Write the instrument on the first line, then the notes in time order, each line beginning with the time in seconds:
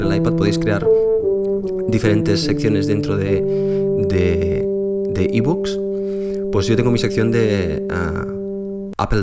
tuba
0.00 E3
0.81 A3
1.22 G3
1.61 F#3
2.03 E3
2.41 D3
3.25 G3